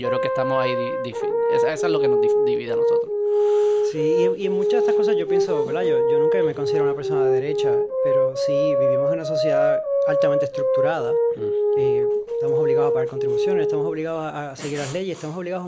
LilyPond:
\new Staff \with { instrumentName = "horn" } { \time 4/4 \tempo 4 = 137 c''2~ c''8 ais'16 gis'16 ais'4 | gis'2 ais'4 gis'4~ | gis'4 ais'4 gis'2 | g'8 a'8 ais'2 gis'4 |
g'4 gis'4 c''4 cis''4~ | cis''4 dis''4. cis''4. | c''4 ais'4 gis'2 | ais'2 gis'2 | }